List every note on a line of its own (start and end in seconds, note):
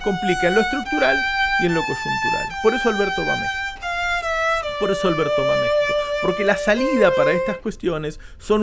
0.00 0.85 F#5
0.85 1.68 G5
1.68 2.50 A5
2.50 3.76 G5
3.81 4.22 F5
4.22 4.62 E5
4.62 6.73 D5
6.75 7.59 C5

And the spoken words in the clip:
complica en lo estructural y en lo coyuntural. Por eso Alberto va a México. Por eso Alberto va a México. Porque la salida para estas cuestiones son